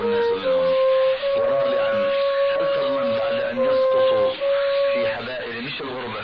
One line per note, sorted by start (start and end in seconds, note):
0.00 0.39 A#4
0.42 1.19 C5
1.19 3.55 C#5
3.55 4.34 C5
4.38 5.17 C#5